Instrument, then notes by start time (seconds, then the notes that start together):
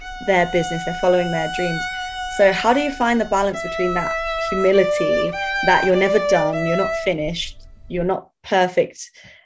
violin
0.00 F#5
3.53 E5
4.72 D5
5.32 G5
5.93 D5
6.52 E5